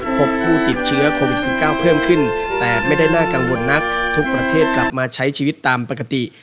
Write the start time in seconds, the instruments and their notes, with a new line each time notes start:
0.00 tuba C4, cello E4, oboe A4 E5
0.40 oboe F#5
0.72 tuba B3, cello D4, oboe G4 G5
1.42 tuba C4, cello E4, oboe C5
1.79 tuba A#3
2.13 tuba A3, cello F4, oboe A5
2.48 tuba G3, oboe A#4
2.83 tuba F3, oboe C5
3.16 oboe A4
3.52 tuba A#3, oboe D5 G5
4.23 tuba C4, cello E4, oboe C5
4.60 oboe A5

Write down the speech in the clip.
พบผู้ติดเชื้อโควิด -19 เพิ่มขึ้น แต่ไม่ได้น่ากังวลนักทุกประเทศกลับมาใช้ชีวิตตามปกติ